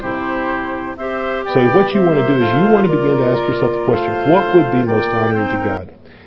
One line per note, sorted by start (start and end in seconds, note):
0.00 0.95 C3
0.00 0.96 E4
0.00 0.96 G4
0.00 0.94 C5
0.96 1.44 C4
0.96 2.37 G4
0.96 1.45 C5
0.96 1.43 E5
1.43 1.93 B3
1.43 1.92 D5
1.43 1.91 G5
1.92 2.13 C4
1.92 2.85 C5
1.92 2.39 E5
2.13 2.37 A#3
2.37 2.85 A3
2.37 5.32 F4
2.37 2.87 F5
2.85 3.91 A#3
2.85 3.92 A#4
2.85 3.90 D5
3.90 4.85 A3
3.90 4.87 C5
3.90 4.84 F5
4.85 5.33 A#3
4.85 5.34 D5
4.85 5.77 G5
5.33 5.77 C4
5.33 5.77 D#4
5.33 5.57 C5
5.59 5.77 A#4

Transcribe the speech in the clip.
way. So what you want to do is you want to begin to ask yourself the question, what would be most honoring to God?